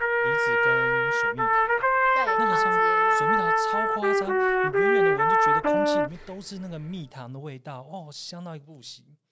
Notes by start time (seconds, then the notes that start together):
0.00 A#4
1.37 A4
1.68 A#4
1.82 C5
2.26 A4
4.02 G4
4.27 F#4
4.73 G4
5.18 A4
5.64 D4